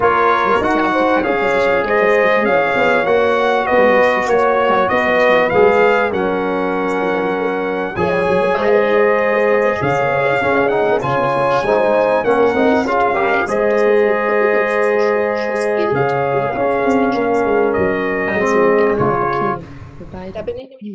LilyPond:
<<
  \new Staff \with { instrumentName = "trumpet" } { \time 4/4 \tempo 4 = 98 cis''4 fis''4 f''4 dis''4 | f''4 fis''4 dis''4 cis''4 | dis''4 f''4 fis''2~ | fis''4 gis''4 dis''2 |
f''4. fis''8 gis''2 | fis''4 f''4 dis''2~ | dis''2 f''2~ | f''4 dis''2 cis''4 | }
  \new Staff \with { instrumentName = "horn" } { \time 4/4 ais'4. c''8 cis''4 c''4 | cis''2 b'4 cis''4 | b'2 ais'2~ | ais'4 cis''4 c''2 |
cis''4 gis'4 cis''4 c''4 | ais'4 gis'8 ais'8 c''2~ | c''2 cis''4 gis'4 | ais'2 gis'2 | }
  \new Staff \with { instrumentName = "trombone" } { \time 4/4 f'4 fis'4 gis'2~ | gis'4 fis'2.~ | fis'4 gis'4 cis'2~ | cis'4 gis'2.~ |
gis'4 cis'8 dis'8 f'4 dis'4 | cis'8 dis'8 f'8 g'8 gis'2~ | gis'2. cis'4~ | cis'2 c'4 f'4 | }
  \new Staff \with { instrumentName = "tuba" } { \time 4/4 ais4 dis'4 cis'4 gis4 | cis'8 b8 ais4 b4 ais4 | b4 gis4 fis2~ | fis4 f8 fis8 gis2 |
cis4 cis'4 cis4 gis4 | ais8 c'8 cis'4 gis2~ | gis2 cis4 cis'8 c'8 | ais8 gis8 fis4 gis4 cis4 | }
>>